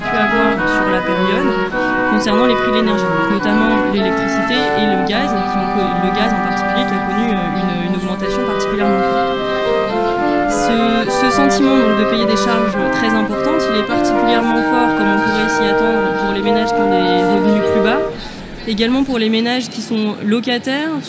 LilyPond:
<<
  \new Staff \with { instrumentName = "flute" } { \time 4/4 \tempo 4 = 106 e''4 dis''4 cis''4 b'4 | dis''4 cis''4 b'4 e''4 | fis''4 d''2.~ | d''2. dis''8 f''8~ |
f''8 dis''4 f''2 g''8 | f''8 dis''4 d''4 c''4 dis''8~ | dis''8 f''4 g''2~ g''8~ | g''4 f''4.~ f''16 dis''4~ dis''16 | }
  \new Staff \with { instrumentName = "oboe" } { \time 4/4 gis'4 fis'8 b'4 ais'8 fis'4 | b'4 ais'4 fis'4 a'4~ | a'4 g'2.~ | g'2~ g'8 b'4 c''8~ |
c''2 a'8 b'8 c''8 d''8~ | d''8 c''4 b'4 g'4 c''8~ | c''4 ais'2.~ | ais'1 | }
  \new Staff \with { instrumentName = "clarinet" } { \time 4/4 b8 cis'8 dis'8. e'16 fis'4 dis'4 | fis'4. e'8 d'4 cis'4 | d'8 c'8 b2.~ | b2~ b8 g'4.~ |
g'4. f'4 gis'4 g'8~ | g'2~ g'8 dis'4 g'8~ | g'8 f'4 dis'2~ dis'8~ | dis'4. d'4. g'4 | }
  \new Staff \with { instrumentName = "bassoon" } { \time 4/4 gis8 ais8 b4 fis4 b,4 | b4 fis4 b,4 a4 | d4 g2.~ | g2.~ g8 c'8~ |
c'4 ais8 a8 d'4 c'8 b8 | g8 c'4 g4 c4 c'8~ | c'8 d'4 dis'2 dis8~ | dis4 ais2 dis4 | }
>>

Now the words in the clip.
pu avoir sur la période concernant les prix de l'énergie, donc notamment l'électricité et le gaz, le gaz en particulier qui a connu euh, une augmentation particulièrement forte. Ce, sentiment donc, de payer des charges très importantes, il est particulièrement fort, comme on pourrait s'y attendre, pour les ménages qui ont des revenus plus bas, également pour les ménages qui sont locataires